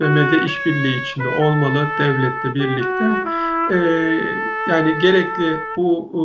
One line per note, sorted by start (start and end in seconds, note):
0.01 0.46 F#4
0.46 1.16 C#5
1.18 1.40 B4
1.40 2.56 A4
2.59 2.79 G4
2.79 3.25 F#4
3.25 3.71 E4
3.71 5.80 A4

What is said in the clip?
ve medya işbirliği içinde olmalı devletle birlikte. E, yani gerekli bu